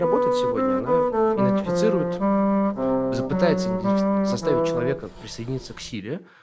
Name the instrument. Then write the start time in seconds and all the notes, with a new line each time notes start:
bassoon
0.00 B3
0.54 C4
0.85 B3
1.11 A3
1.35 G3
1.64 F3
2.18 G3
2.74 C3
3.30 F#3
3.82 G3
4.41 E3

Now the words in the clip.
работает сегодня. Она идентифицирует, пытается заставить человека присоединиться к силе,